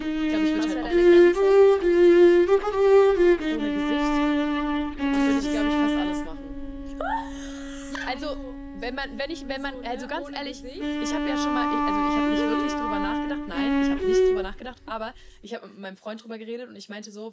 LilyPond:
\new Staff \with { instrumentName = "viola" } { \time 4/4 \tempo 4 = 133 dis'2 f'4 g'4 | f'4. g'16 gis'16 g'4 f'8 dis'8 | d'2. cis'4 | d'2 cis'2~ |
cis'1~ | cis'1 | d'1~ | d'2 cis'4 fis'4 | }